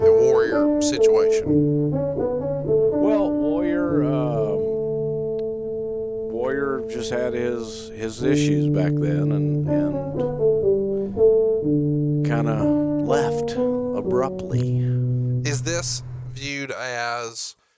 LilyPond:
\new Staff \with { instrumentName = "tuba" } { \time 4/4 \tempo 4 = 124 a4 d'4 a4 d4 | cis'8 b8 cis'8 a8 d'2 | d4 a2.~ | a1~ |
a4 d2. | d'8 cis'8 b8 a8 g4 a4 | d2 d'4 ais4 | b4 fis4 b,2 | }